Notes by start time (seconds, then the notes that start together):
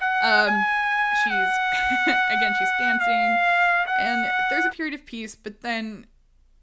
0.00 F#5
0.46 G#5
1.29 F#5
3.00 F5
3.86 F#5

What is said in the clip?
Um, she's again she's dancing, and there's a period of peace, but then